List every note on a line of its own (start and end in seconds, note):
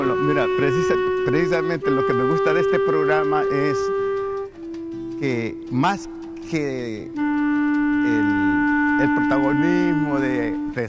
0.00 1.77 F#4
1.81 4.49 G4
4.49 7.14 E4
7.14 10.73 D4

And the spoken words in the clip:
ayude? mira, precisa- precisamente lo que me gusta de este programa es que más que el, el protagonismo de, de